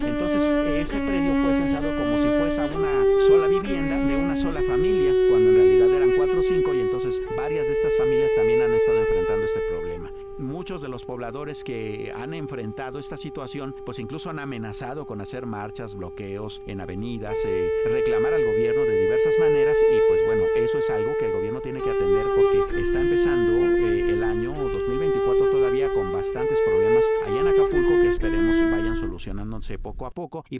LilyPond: \new Staff \with { instrumentName = "viola" } { \time 4/4 \tempo 4 = 66 d'4 cis'4 d'4 g'4 | cis'4 fis'2. | a'2. g'4~ | g'1~ |
g'2. a'4~ | a'1 | g'4 f'2 g'4~ | g'4 a'4 g'8 f'8 e'4 | }